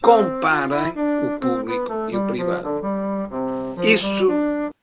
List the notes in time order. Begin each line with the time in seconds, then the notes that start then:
0.02 C4
0.48 F4
0.70 E4
0.95 D4
1.40 C4
1.67 B3
1.87 A3
2.11 G3
2.37 F3
2.63 D3
2.81 G3
3.29 C3
3.76 F3
4.01 G3
4.27 D4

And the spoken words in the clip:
comparem o público e o privado. Isso